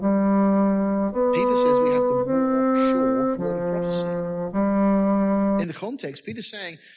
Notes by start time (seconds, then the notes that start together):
0.00 G3
1.12 B3
2.25 C4
3.37 F3
4.52 G3